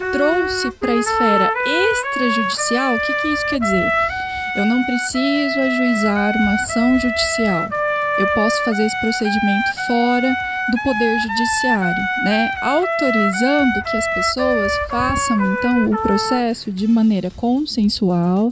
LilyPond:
\new Staff \with { instrumentName = "trumpet" } { \time 4/4 \tempo 4 = 117 fis'4. gis'8 a'4 b'4 | cis''4 d''2 e''4 | fis''2 e''2 | fis''4 e''2 d''4~ |
d''4 fis''4 g''4 fis''4~ | fis''4 gis''4 a''4 fis''4 | g''8 fis''8 e''4 fis''4 e''4 | d''4 cis''4 b'4 a'4 | }